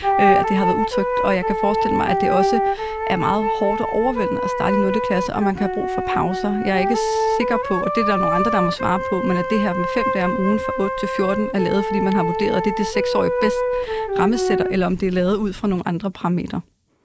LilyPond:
\new Staff \with { instrumentName = "flute" } { \time 4/4 \tempo 4 = 130 g'4 a'4 b'4 a'4~ | a'8 g'4. a'2~ | a'4 b'2~ b'8 a'16 g'16 | fis'2~ fis'8 g'8 a'4 |
b'8 cis''8 d''2 c''4~ | c''1~ | c''4 a'2. | b'2 a'8 g'8 fis'4 | }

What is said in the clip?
øh, at det har været utrygt. Og jeg kan forestille mig, at det også er meget hårdt og overvældende at starte i 0. klasse, og man kan have brug for pauser. Jeg er ikke sikker på, og det er der nogle andre, der må svare på, men at det her med fem dage om ugen fra 8 til 14 er lavet, fordi man har vurderet, at det er det seksårige bedst rammesætter, eller om det er lavet ud fra nogle andre parametre.